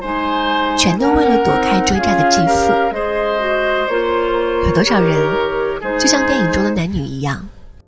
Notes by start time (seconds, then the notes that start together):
0.00 G#3 D#4 C5 G#5
0.97 A#3 C#4 A#4 F#5
1.45 C4 D#4
1.93 C#4 F4 G#4 F5
2.45 G4 A#4
2.91 G#3 G#4 C5 D#5
3.38 F#4
3.87 A#3 F4 C#5
4.84 D#3 G4 A#4
5.80 G#3 D#4 G#4 C5